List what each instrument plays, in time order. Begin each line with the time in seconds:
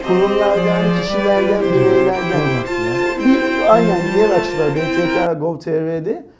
0.00 cello C4, viola G4, violin C5 D#5
0.54 cello F3, viola G#4, violin D5
1.07 cello G3, viola G4, violin B4
1.35 viola F4
1.57 cello C3, viola E4, violin G4 C5
2.11 cello E4, viola G4, violin C5 G5
2.65 viola F4, cello F4, violin A5
3.15 cello C4, viola E4, violin G5
3.70 cello F3, viola F4, violin A5
3.98 cello G3
4.23 cello A3
4.49 cello A#3
4.75 cello C4, viola E4, violin G5
5.02 violin A#4